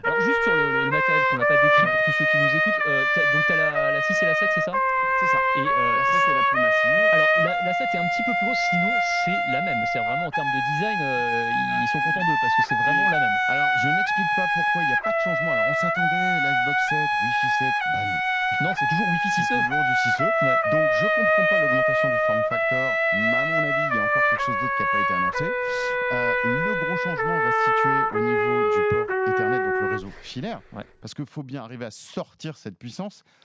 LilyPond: \new Staff \with { instrumentName = "trumpet" } { \time 4/4 \tempo 4 = 64 ais'4 c''8 d''8 dis''4 d''4 | dis''4 c''4 cis''4 dis''4 | f''2. gis''4~ | gis''4 a''8 gis''8 fis''4 gis''4 |
e''4 fis''4 gis''4 fis''4 | gis''4 fis''8 e''8 dis''2 | e''4. d''8 cis''4 b'4~ | b'4 a'4 gis'4 fis'4 | }